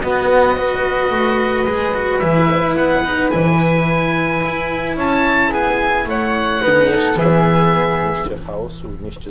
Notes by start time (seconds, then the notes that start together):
0.00 B3 F#4 D#5
0.56 F#4 B4
1.10 A3
1.66 G#3 G#4
1.94 F#4
2.19 E3 E4 E5
2.76 B3 F#5
3.04 D#4
3.30 E3 E4 G#5
4.45 E4
4.96 C#4 C#5 A5
5.48 B3 G#4 G#5
6.05 A3 C#5 F#5
6.61 B3 D#4 B4
6.92 A4
7.14 E3 B3 G#4 E5